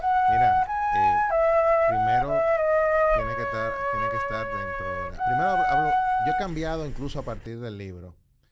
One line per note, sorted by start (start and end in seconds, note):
0.00 0.65 F#5
0.67 1.30 G#5
1.30 1.91 E5
1.91 2.23 F#5
2.28 2.57 E5
2.57 3.18 D#5
3.18 5.12 C#5
5.17 6.46 F#5